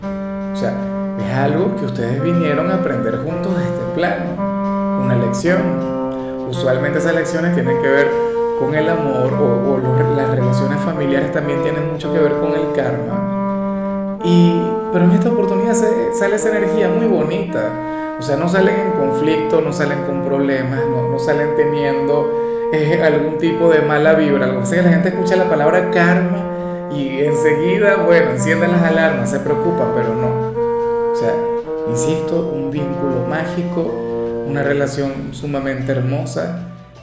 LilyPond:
\new Staff \with { instrumentName = "bassoon" } { \time 4/4 \tempo 4 = 55 g2 c'4 f4 | g4 c4 f4 ais4 | a8 g8 a8 g8 f8 e8 d4 | g4 a4 ais4 dis4 |
dis'4 a4 f4 ais4~ | ais4. a8 g4 a4 | f4 ais8 a8 g4 a4 | ais4 dis4 f4 ais,4 | }